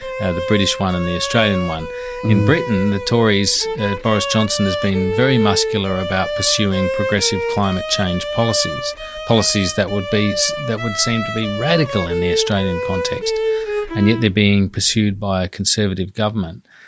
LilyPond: \new Staff \with { instrumentName = "violin" } { \time 4/4 \tempo 4 = 134 c''2 cis''2 | b'1 | a'8 b'8 cis''4 d''4 a'4~ | a'4 d''2 c''4 |
ais'4 dis''4 d''2 | dis''2 d''2 | e''4. d''4 cis''8 a'4 | b'4. a'4 gis'8 e'4 | }